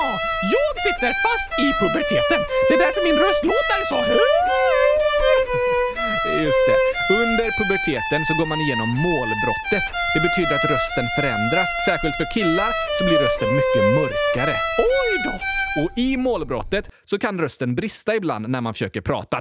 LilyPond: \new Staff \with { instrumentName = "violin" } { \time 4/4 \tempo 4 = 121 e''4. f''8 g''4 e''4 | d''4 c''4 d''4 e''4 | d''4 c''4 d''8 c''8 b'4 | e''4 c''4 f''4 g''4 |
a''4 ais''4 a''4. g''8 | f''4 e''4 f''2~ | f''4 e''4 d''4 c''4~ | c''8 d''8 e''4 fis''4 g''4 | }